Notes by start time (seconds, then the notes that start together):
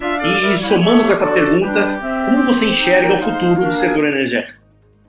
0.00 D4 F4 E5 F5
0.18 A4 D5
0.41 G3 A#4 E5
0.60 E4 C#5 F5
0.67 B4 G5
0.80 A3 A4 C#5 E5
1.02 G4
1.18 D3 F#4 A4 D5
1.60 G3 D4 G4 B4
1.99 C4 E5
2.35 C5
2.77 D#4 G5
3.01 A#3
3.18 G#3 C5 F5
3.59 A#3 D4 A#4
3.78 G#4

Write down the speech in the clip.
E, e somando com essa pergunta, como você enxerga o futuro do setor energético?